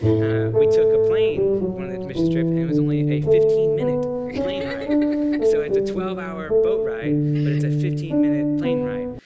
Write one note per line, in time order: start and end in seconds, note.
0.01 0.53 A2
0.53 1.34 A3
1.35 1.60 G3
1.60 2.14 F#3
2.15 2.67 E3
2.67 3.21 D3
3.25 3.79 A3
3.79 4.33 B3
4.35 4.86 C#4
4.86 5.39 D4
5.39 5.66 A3
5.69 5.94 G3
5.94 6.48 F#3
6.48 7.02 A3
7.02 8.10 D3
8.10 8.62 D4
8.62 9.16 B3